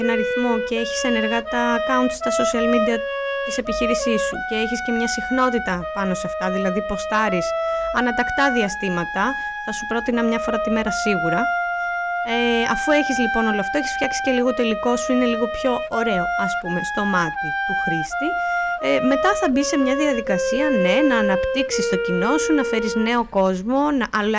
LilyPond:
\new Staff \with { instrumentName = "clarinet" } { \time 4/4 \tempo 4 = 83 b'4 cis''4 dis''4 e''8 dis''8 | cis''4 dis''8 cis''8 fis''2 | dis''2 e''4 fis''4 | gis''2 dis''4 f''4~ |
f''4 g''2. | dis''2 f''4 gis''4 | g''4 f''4 dis''4 cis''4 | c''2 ais'2 | }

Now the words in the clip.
ένα ρυθμό και έχεις ενεργά τα accounts στα social media της επιχείρησής σου και έχεις και μια συχνότητα πάνω σε αυτά, δηλαδή ποστάρεις ανατακτά διαστήματα, θα σου πρότεινα μια φορά τη μέρα σίγουρα, ε, αφού έχεις λοιπόν όλο αυτό, έχεις φτιάξει και λίγο τελικό σου, είναι λίγο πιο ωραίο ας πούμε στο μάτι του χρήστη. Ε, μετά θα μπει σε μια διαδικασία, ναι, να αναπτύξεις το κοινό σου, να φέρεις νέο κόσμο, να, αλλά